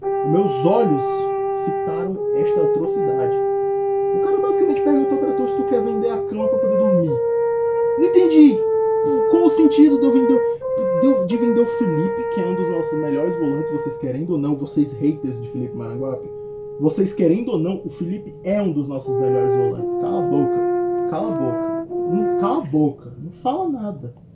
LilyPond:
\new Staff \with { instrumentName = "horn" } { \time 4/4 \tempo 4 = 85 g'2. gis'4 | g'1~ | g'4 c''4 ais'2 | a'2 ais'4 c''4 |
ais'1 | gis'1~ | gis'2. g'4 | f'2 e'4 f'4 | }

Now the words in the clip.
Meus olhos fitaram esta atrocidade. O cara basicamente perguntou para tu se tu quer vender a cama para poder dormir. Não entendi. Qual o sentido de eu vender, de vender o Felipe, que é um dos nossos melhores volantes, vocês querendo ou não, vocês haters de Felipe Maranguape? Vocês querendo ou não, o Felipe é um dos nossos melhores volantes. Cala a boca. Cala a boca. Não, cala a boca. Não fala nada.